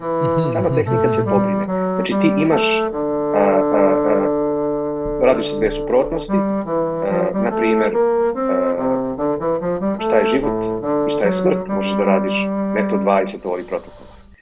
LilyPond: \new Staff \with { instrumentName = "bassoon" } { \time 4/4 \tempo 4 = 144 e2 a4 g4 | fis4 g4 a4 d4~ | d1~ | d2. g4 |
e4 f8 g8 a4 ais4 | c'4 c4 d8 e8 f8 g8 | a4 a,4 d4 fis4 | g1 | }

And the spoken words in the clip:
Mhm, Sama mhm, tehnika se mhm, pobrine. Znači ti imaš, a, a, a, radiš sa dve suprotnosti, a, na primer, a, šta je život i šta je smrt. Možeš da radiš metod 2 i satori protokola.